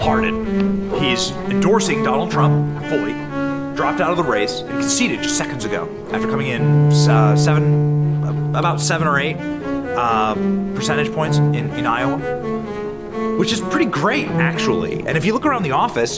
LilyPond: \new Staff \with { instrumentName = "double bass" } { \time 4/4 \tempo 4 = 128 a4 g4 fis4 g4 | a4 d4 d'4 cis'4 | d'4 b4 cis'4 d'4 | gis4 a4 d2~ |
d1 | d'8 cis'8 b8 a8 g4 a4 | d4 d'8 cis'8 b8 a8 gis4 | a4 fis4 gis8 e8 a4 | }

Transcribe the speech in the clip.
hearted. He's endorsing Donald Trump fully, dropped out of the race, and conceded just seconds ago after coming in uh, seven, about seven or eight uh, percentage points in, in Iowa, which is pretty great, actually. And if you look around the office,